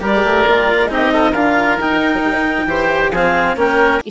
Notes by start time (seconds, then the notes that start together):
0.00 G3 G4 A#4 D5
0.23 A3
0.45 A#3 F4
0.88 C4 D#4 G4 D#5
1.12 A4
1.31 D4 F4 A#4 F5
1.77 D#4 G5
2.66 E3 G4 C5
3.11 F3 C4 G#4 F5
3.55 A#3 C#4 A#4 G5